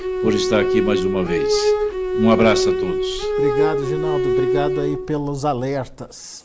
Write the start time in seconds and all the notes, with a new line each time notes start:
0.00 F#4
1.25 G#4
1.91 F#4
3.18 G#4
3.82 F#4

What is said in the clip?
por estar aqui mais uma vez. Um abraço a todos. Obrigado, Ginaldo. Obrigado aí pelos alertas.